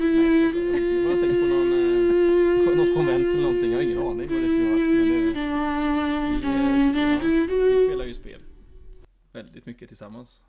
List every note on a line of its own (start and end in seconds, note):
0.00 0.53 E4
0.53 4.28 F4
4.28 5.34 E4
5.34 6.41 D4
6.43 6.94 C#4
6.94 7.20 D4
7.22 7.48 E4
7.48 8.01 F#4